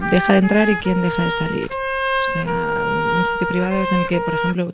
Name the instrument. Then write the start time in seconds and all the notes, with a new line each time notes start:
oboe
0.00 G4
0.42 G#4
0.84 A#4
1.69 C5
2.45 A#4
3.69 C5
4.12 A#4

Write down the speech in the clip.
deja de entrar y quién deja de salir. O sea, un, sitio privado es en el que, por ejemplo,